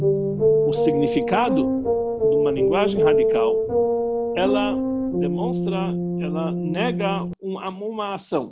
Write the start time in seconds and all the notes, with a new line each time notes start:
0.00 G3
0.39 A3
0.75 A#3
1.46 C4
1.85 A#3
2.18 A3
2.56 G3
2.95 A3
3.68 A#3
4.42 C4
5.12 F3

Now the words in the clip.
o significado de uma linguagem radical, ela demonstra, ela nega uma, uma ação.